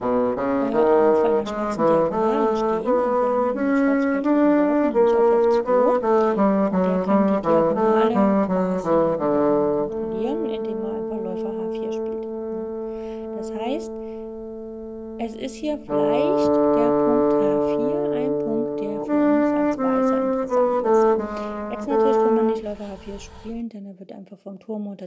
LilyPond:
\new Staff \with { instrumentName = "bassoon" } { \time 4/4 \tempo 4 = 85 b,8 cis8 dis4 gis8 e8 a4 | b4 cis'4 d'4 ais4 | b8 a8 g8 fis8 g8 e8 a8 g8 | fis8 e8 d4 a2~ |
a1~ | a2~ a8 d4.~ | d2. d'4 | c'4 b8 a8 gis4 a4 | }